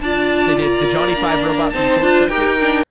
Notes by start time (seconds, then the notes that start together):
0.00 D4 F4 D5 A5
0.60 A#3 A#5
1.16 D4
1.69 C4 D#4 C5 A5
2.01 D4 F4
2.27 D#4 G4 A#4 G5
2.60 D4